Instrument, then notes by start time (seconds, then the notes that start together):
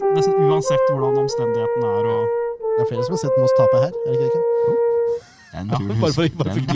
horn
0.00 G4
0.63 C5
0.97 G#4
1.29 A#4
2.60 A4
2.93 B4
3.10 A4
3.24 C5
3.91 A#4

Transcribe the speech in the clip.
Nesten uansett hvordan omstendighetene er. Og, det er flere som har sett Moss tape her, er det ikke det? Ken? Den Ja, turen, bare for- husker, bare